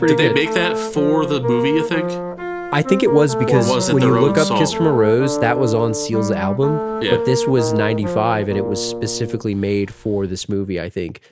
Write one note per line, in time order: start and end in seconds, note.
0.00 0.42 A#3
0.42 0.89 A3
0.94 1.41 F3
1.41 1.88 A#3
1.89 2.36 F3
2.36 2.83 F4
2.84 3.05 C4
3.05 3.27 A#3
3.27 3.50 A3
3.52 3.75 G3
3.75 4.22 F#3
4.25 4.70 G3
4.70 5.17 A3
5.17 6.11 D3
6.11 6.58 G3
6.61 7.05 A3
7.05 7.52 A#3
7.55 8.01 D#3
8.01 8.47 F3
8.47 9.41 A#2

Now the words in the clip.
Did they good. make that for the movie? You think? I think it was because was it when you look up Kiss from a Rose, that was on Seal's album. Yeah. But this was 95 and it was specifically made for this movie, I think.